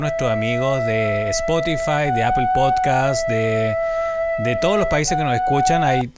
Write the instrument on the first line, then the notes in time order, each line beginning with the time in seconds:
flute
0.00 E5
2.02 F#5
3.01 E5
5.04 F#5